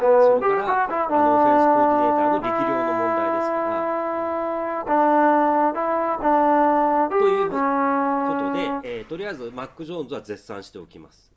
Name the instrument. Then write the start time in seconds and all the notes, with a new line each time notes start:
trombone
0.00 B3
0.41 G4
0.66 F#4
0.89 E4
1.09 D4
2.42 E4
4.87 D4
5.74 E4
6.21 D4
7.10 G4
7.51 C#4